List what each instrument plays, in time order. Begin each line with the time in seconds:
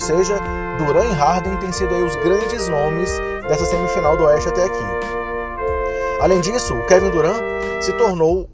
0.00 tuba F3, trombone F4, horn A4, trumpet C5
1.70 tuba A#3, horn A#4, trumpet D5
2.15 tuba A3
2.56 tuba G3, trombone G4, trumpet D#5
3.42 tuba A3, trombone F4, horn C5, trumpet F5
4.26 tuba A#3, horn A#4, trumpet D5
5.57 tuba A3, trumpet C5, horn C5
6.39 tuba A#3, horn A#4, trumpet D5
6.86 tuba A3
7.27 tuba G3, trombone G4, trumpet E5